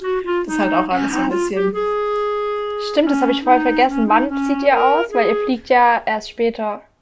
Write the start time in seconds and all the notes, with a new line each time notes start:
0.00 F#4
0.24 F4
0.45 D#4
0.90 C#4
1.09 D#4
1.29 F4
1.53 G4
1.72 G#4
3.01 C#4
3.42 D#4
3.85 C#4
4.06 D#4
4.26 C#4
4.70 A#4
5.09 G#4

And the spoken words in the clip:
Das ist halt auch alles Krass. so ein bisschen. Stimmt, das habe ich voll vergessen. Wann zieht ihr aus? Weil ihr fliegt ja erst später.